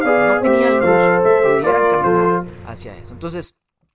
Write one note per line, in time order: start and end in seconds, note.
0.00 0.40 B3
0.00 0.45 G#4
0.00 0.41 D5
0.00 0.40 F5
0.40 0.80 C4
0.40 0.85 G4
0.40 1.61 C5
0.40 0.80 E5
0.80 1.22 F3
0.80 1.43 A4
0.80 1.20 F5
1.23 1.62 A3
1.23 1.62 E5
1.43 1.63 G4
1.62 2.02 A#3
1.62 2.45 F4
1.62 2.04 A#4
1.62 2.02 D5
2.03 2.43 F3
2.03 2.44 A4
2.03 2.43 C5